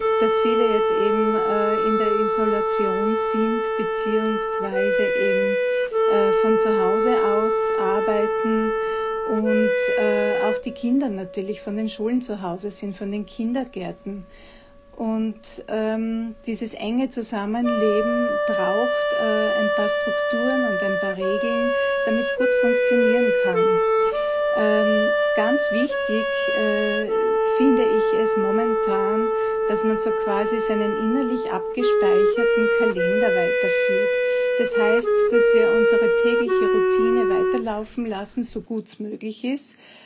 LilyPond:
\new Staff \with { instrumentName = "clarinet" } { \time 4/4 \tempo 4 = 51 a'1 | b'4 a'2. | b'4 cis''2.~ | cis''2. d''4~ |
d''2 cis''4 b'4 | a'8 d''4. cis''4 a'4~ | a'2. gis'8 ais'8 | b'4. ais'16 gis'16 ais'4 fis'4 | }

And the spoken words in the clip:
dass viele jetzt eben äh, in der Isolation sind, beziehungsweise eben äh, von zu Hause aus arbeiten und äh, auch die Kinder natürlich von den Schulen zu Hause sind, von den Kindergärten. Und ähm, dieses enge Zusammenleben braucht äh, ein paar Strukturen und ein paar Regeln, damit es gut funktionieren kann. Ähm, ganz wichtig äh, finde ich es momentan, dass man so quasi seinen innerlich abgespeicherten Kalender weiterführt. Das heißt, dass wir unsere tägliche Routine weiterlaufen lassen, so gut es möglich ist.